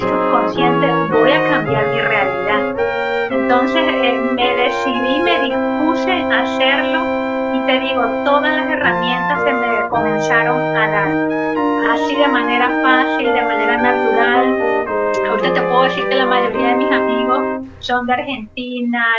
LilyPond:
<<
  \new Staff \with { instrumentName = "trumpet" } { \time 4/4 \tempo 4 = 109 gis'4 cis''4 dis''4 f''4~ | f''4 g''4 e''2 | f''8 g''8 gis''4 g''2~ | g''1 |
a''4 f''4 g''2~ | g''8 gis''8 ais''4. gis''8 g''4 | f''4 g''4 dis''4 c''4 | d''2 c''2 | }
  \new Staff \with { instrumentName = "horn" } { \time 4/4 dis'4 gis'8 ais'8 c''4 cis''4~ | cis''2 c''2 | gis'8 ais'8 c''2.~ | c''1~ |
c''4 d''4 ais'2~ | ais'1~ | ais'8 gis'8 g'2 c''4~ | c''4 b'4 g'2 | }
  \new Staff \with { instrumentName = "trombone" } { \time 4/4 c'4 cis'4 fis'4 gis'4~ | gis'4 ais'4 g'2 | f'2 e'2~ | e'1 |
f'2 dis'2~ | dis'4 f'8 dis'8 f'4 dis'4 | d'2 c'8 d'8 dis'4 | gis'4 g'8 f'8 dis'2 | }
  \new Staff \with { instrumentName = "tuba" } { \time 4/4 fis4 e4 dis4 cis4 | cis'8 c'8 ais4 c'2 | cis'4 c'8 ais8 c'2~ | c'1 |
f4 ais4 dis2 | dis'4 d'2 dis'4 | ais4 b4 c'8 ais8 gis8 g8 | f4 g4 c'2 | }
>>